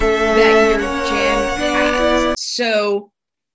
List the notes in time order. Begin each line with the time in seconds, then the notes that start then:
0.00 A3 C#4 A4 E5
0.77 A#3 C#5 F#5
1.57 B3 D4 D5
1.98 E4